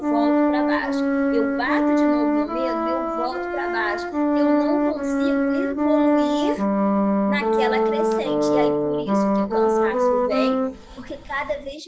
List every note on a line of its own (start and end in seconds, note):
0.00 0.80 D4
0.80 1.63 C#4
1.66 2.47 D4
2.47 3.29 E4
3.30 4.12 F4
4.12 4.94 D4
4.94 5.75 C#4
5.75 6.57 D4
6.57 7.39 G3
7.39 8.21 A3
8.22 9.04 D3
9.05 9.46 G3
9.49 9.89 A3
9.89 10.29 B3
10.29 10.70 C4